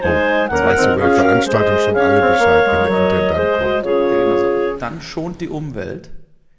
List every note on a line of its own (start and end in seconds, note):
0.00 0.49 G#3
0.00 0.49 D#4
0.00 0.48 C5
0.00 0.47 G#5
0.47 0.73 A#3
0.47 0.74 C#4
0.47 0.98 A#4
0.47 0.95 F#5
0.75 0.98 C4
0.75 0.99 D#4
0.98 1.45 C#4
0.98 1.20 F4
0.98 1.20 G#4
0.98 1.47 F5
1.20 1.43 F#4
1.20 1.44 A#4
1.43 1.93 G#3
1.43 2.39 G#4
1.43 1.92 C5
1.43 1.93 D#5
1.93 2.19 C#4
1.93 3.35 C#5
1.93 2.88 F5
2.21 2.38 C4
2.38 2.62 A#3
2.38 3.35 A#4
2.66 2.87 G#3
2.87 3.35 F#3
2.87 3.82 D#5
3.35 3.83 G#3
3.35 3.59 G#4
3.35 3.82 C5
3.61 3.81 F#4
3.81 4.78 C#3
3.81 4.77 F4
3.81 4.79 G#4
3.81 4.77 C#5